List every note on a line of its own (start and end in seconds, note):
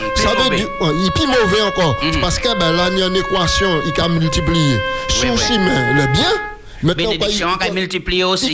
0.00 0.59 C5
0.59 2.39 C#5
2.41 2.99 C5
2.99 4.19 C#5
4.23 5.40 C5
5.40 6.60 G#4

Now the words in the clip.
plus ça veut dire, euh, il est plus mauvais encore. C'est Parce que ben, là, il y a une équation, il a multiplié. Sous oui. si, mais le bien, maintenant, qui a multiplié aussi.